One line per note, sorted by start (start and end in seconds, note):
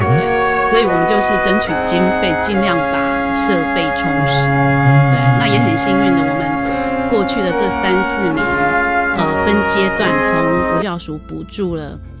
0.00 0.83 A#3
0.00 1.66 F#4
0.00 0.81 C#5
0.00 0.83 C#5
0.81 1.66 B3
0.81 1.64 B4
0.81 1.67 D#5
1.66 2.51 C4
1.66 2.50 D#4
1.66 7.50 G#4
1.66 2.50 F#5
2.50 10.00 C#4
2.50 4.18 C#4
2.50 7.48 F5
4.18 5.83 C#3
5.83 6.66 C#4
6.67 7.50 C4
7.48 8.33 A#3
7.48 8.33 A#4
7.48 8.32 F#5
8.34 9.16 G#3
8.34 9.17 F4
8.34 9.17 F5
9.16 10.00 F#3
9.16 10.00 A#4
9.16 10.82 D#5
10.00 10.82 G#3
10.00 10.82 C4
10.00 10.42 G#4
10.44 10.82 D#4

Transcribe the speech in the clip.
对，所以我们就是争取经费，尽量把设备充实。对，那也很幸运的，我们过去的这三四年，呃，分阶段从国教署补助了